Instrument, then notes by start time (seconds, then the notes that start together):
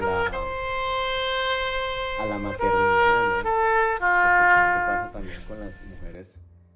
oboe
0.00 A#4
0.32 C5
2.59 A#4
3.43 A4
3.99 F4